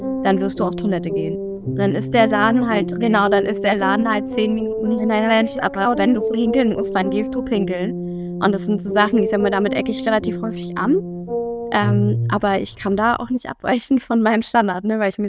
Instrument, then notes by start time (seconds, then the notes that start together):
tuba
0.00 C4
0.56 F3
1.07 G3
1.65 C3
2.16 C4
2.69 F3
3.23 G3
3.79 C4
4.30 B3
4.58 A3
4.84 B3
5.36 C#4
5.93 D4
6.17 A3
6.45 A#3
6.73 G3
7.01 C4
7.53 F3
8.87 G3
9.11 A3
9.38 A#3
9.65 C4
10.21 F3
11.27 A#3
11.81 A#2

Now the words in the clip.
dann wirst du auf Toilette gehen. Und dann ist der Laden halt, genau, dann ist der Laden halt zehn Minuten nicht mehr, aber wenn du pinkeln musst, dann gehst du pinkeln. Und das sind so Sachen, ich sag mal, damit ecke ich relativ häufig an. Ähm, aber ich kann da auch nicht abweichen von meinem Standard, ne, weil ich mir